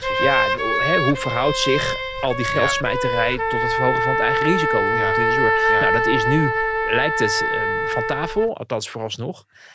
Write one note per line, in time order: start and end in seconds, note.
0.02 0.57 C5
0.57 1.13 C#5
1.13 2.27 C5
2.29 2.83 C#5
2.83 3.37 B4
3.37 8.46 A4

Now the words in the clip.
Ja, hè, hoe verhoudt zich al die geldsmijterij tot het verhogen van het eigen risico, bijvoorbeeld in de zorg. Nou, dat is nu, lijkt het uh, van tafel, althans vooralsnog.